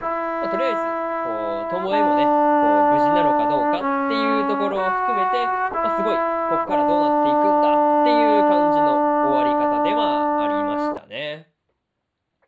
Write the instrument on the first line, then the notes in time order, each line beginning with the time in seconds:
trombone
0.01 E4
1.90 D4
3.79 C#4
4.76 F#4
5.73 E4
6.67 D4